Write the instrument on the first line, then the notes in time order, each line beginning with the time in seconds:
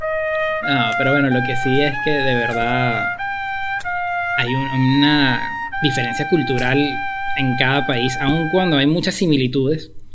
trumpet
0.00 D#5
0.62 F5
1.29 G5
1.92 G#5
2.52 F5
3.18 G5
3.83 F5
4.46 A#5
5.71 G5